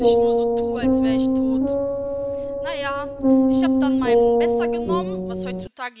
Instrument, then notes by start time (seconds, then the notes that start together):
tuba
0.00 A#3
0.81 C4
1.60 C#4
3.22 C4
4.04 A#3
4.86 F#3